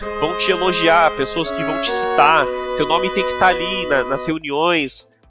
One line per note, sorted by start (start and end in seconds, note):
0.00 1.40 G#3
0.00 1.86 G#4
0.00 1.42 C5
0.00 1.41 D#5
1.42 1.85 C#4
1.42 2.32 C#5
1.42 1.86 E5
1.85 2.32 A#3
1.85 4.32 F#4
1.85 2.33 F#5
2.32 4.31 B4
2.32 4.32 D#5
2.39 4.32 B3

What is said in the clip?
vão te elogiar, pessoas que vão te citar. Seu nome tem que estar tá ali na, nas reuniões,